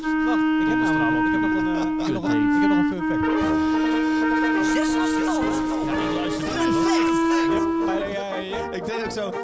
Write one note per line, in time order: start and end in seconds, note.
0.00 2.20 D#4
2.21 2.94 D4
2.95 6.55 D#4
6.55 8.01 E4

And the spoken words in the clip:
Wacht, ik heb, namelijk, op, ik, heb nog een, eh, ik, heb nog een, ik heb nog een fun fact. Zes tanden. ja, ik luister niet, hoor. Ik deed ook zo...